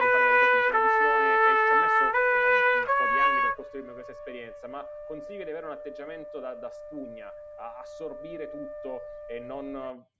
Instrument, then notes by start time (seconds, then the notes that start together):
trumpet
0.00 B4
0.73 A4
2.13 B4
2.86 C#5
3.55 D5